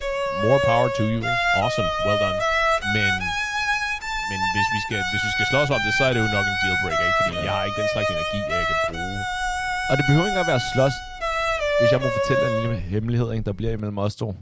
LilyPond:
\new Staff \with { instrumentName = "violin" } { \time 4/4 \tempo 4 = 150 cis''2. f''4 | dis''2 e''4 fis''4 | gis''2 a''2~ | a''16 fis''2 g''4 fis''8.~ |
fis''4~ fis''16 e''4 dis''4.~ dis''16~ | dis''4~ dis''16 e''4 fis''4.~ fis''16~ | fis''1 | e''4 d''4 cis''2 | }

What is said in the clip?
more power to you. Ikke? Awesome. Well done. Men, men hvis, vi skal, hvis vi skal slås om det, så er det jo nok en dealbreaker. Ikke? Fordi Ja. jeg har ikke den slags energi, jeg kan bruge. Og det behøver ikke at være slås. Hvis jeg må fortælle dig en lille hemmelighed, ikke, der bliver imellem os to.